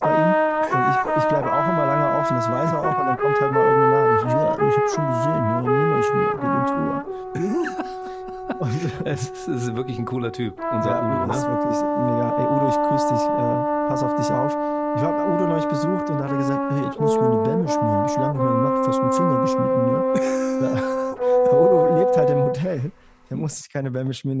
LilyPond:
\new Staff \with { instrumentName = "trombone" } { \time 4/4 \tempo 4 = 85 dis'4 fis'8 dis'8 e'2 | fis'8 gis'8 a'4 dis'8 gis'8 e'4 | gis'4 cis'4 fis'2~ | fis'2. e'4 |
d'1~ | d'2. cis'4 | a4 d'4 c'2~ | c'2 b2 | }